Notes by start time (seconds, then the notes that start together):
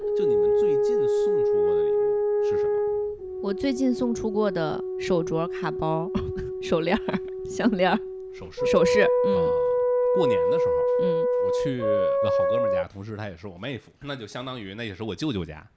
0.00 G#4
3.18 F#4
8.57 B4
11.78 C#5